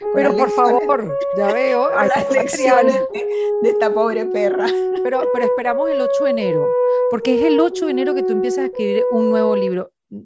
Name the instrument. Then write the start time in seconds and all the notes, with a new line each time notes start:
horn
0.01 G#4
1.06 C#5
2.57 C5
3.10 G#4
4.09 F#4
5.11 B4
5.63 C#5
6.39 B4
7.19 A#4
7.69 F#4
8.73 B4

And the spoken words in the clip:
Pero por favor, ya veo. Con las lecciones de, esta pobre perra. Pero, pero esperamos el 8 de enero, porque es el 8 de enero que tú empiezas a escribir un nuevo libro